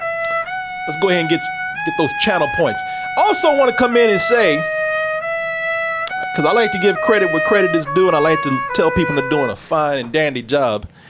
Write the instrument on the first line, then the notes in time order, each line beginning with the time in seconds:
trumpet
0.00 E5
0.45 F#5
1.75 G#5
2.65 F#5
3.91 E5
4.36 D#5
5.21 E5
6.09 F#5
6.95 D#5
7.85 C#5
8.69 B4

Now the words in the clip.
Let's go ahead and get get those channel points. Also, want to come in and say because I like to give credit where credit is due, and I like to tell people they're doing a fine and dandy job.